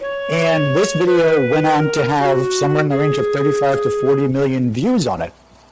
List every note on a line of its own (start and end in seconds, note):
0.00 1.06 C#5
1.06 1.77 B4
1.77 2.13 A#4
2.19 2.88 F#4
2.88 4.31 G#4